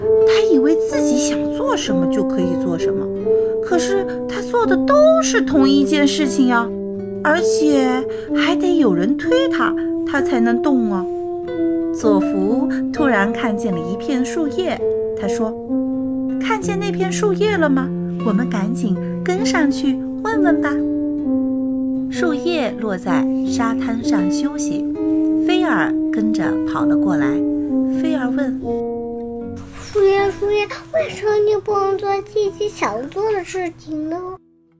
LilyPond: \new Staff \with { instrumentName = "tuba" } { \time 4/4 \tempo 4 = 65 a4 d'4 c'4 g8 a8 | b4 c'4 g2 | a4 d'4 e'4 f'4~ | f'8 e'8 d'8 c'8 ais2 |
a8 ais8 c'4 f2~ | f4 c'4 d'4 c'4 | b4 c'4 d'4 dis'4~ | dis'4 d'4 c'4 ais4 | }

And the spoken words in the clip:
他以为自己想做什么就可以做什么，可是他做的都是同一件事情呀，而且还得有人推他，他才能动啊。佐福突然看见了一片树叶，他说：“看见那片树叶了吗？我们赶紧跟上去问问吧。”树叶落在沙滩上休息，菲尔跟着跑了过来。菲尔问：“树叶，树叶，为什么你不能做自己想做的事情呢？”